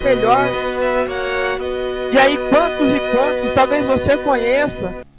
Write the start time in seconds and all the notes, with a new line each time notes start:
0.00 B2 F#4 B4 D#5
0.53 B3
0.81 E5
1.06 A#3 C#5 F#5
1.57 B3 B4 D#5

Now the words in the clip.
melhor. E aí quantos e quantos, talvez você conheça,